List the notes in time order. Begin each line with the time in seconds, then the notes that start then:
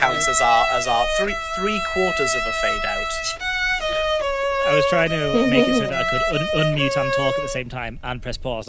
0.00 E5
0.84 D#5
1.28 E5
3.39 F#5
3.80 D#5
4.21 C#5
5.06 D#5
5.92 E5
6.32 D#5
6.78 C#5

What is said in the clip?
counts as our as our three three quarters of a fade out. I was trying to make it so that I could un- unmute and talk at the same time and press pause.